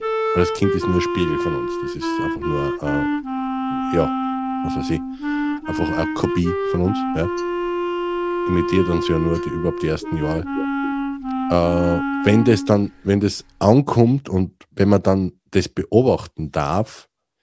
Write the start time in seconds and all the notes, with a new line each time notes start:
0.00 A4
0.60 G4
0.79 F4
1.98 E4
2.39 F4
2.82 D4
3.22 C4
5.19 D4
5.62 D#4
6.20 F4
6.42 G4
6.80 C4
7.19 F4
9.99 D#4
10.41 C#4
11.19 C4
11.59 C#4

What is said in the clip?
weil das Kind ist nur ein Spiegel von uns. Das ist einfach nur, äh, ja, was weiß ich, einfach eine Kopie von uns, ja. Imitiert uns ja nur die, überhaupt die ersten Jahre. Äh, wenn das dann, wenn das ankommt und wenn man dann das beobachten darf,